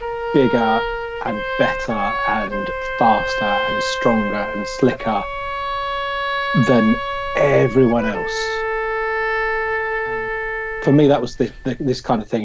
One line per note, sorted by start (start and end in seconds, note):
0.00 1.25 A#4
1.25 1.88 C5
1.88 2.50 C#5
2.50 4.98 C5
4.98 7.95 C#5
7.97 8.12 B4
8.13 11.25 A4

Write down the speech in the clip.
bigger and better and faster and stronger and slicker than everyone else. And for me, that was the, the, this kind of thing.